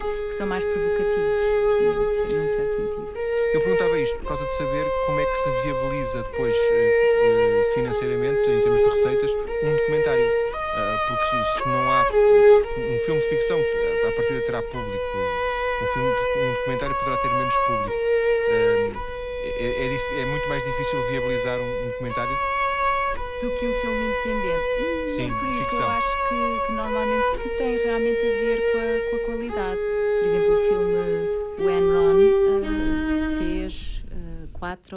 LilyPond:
\new Staff \with { instrumentName = "viola" } { \time 4/4 \tempo 4 = 57 gis'2. ais'4 | c''2 ais'4. gis'8~ | gis'4 ais'4 dis''4 cis''8 gis'8 | ais'2 b'2 |
cis''4 ais'4 b'2~ | b'4 cis''4 b'2 | cis''4. b'8 ais'2 | gis'2 g'4 dis'4 | }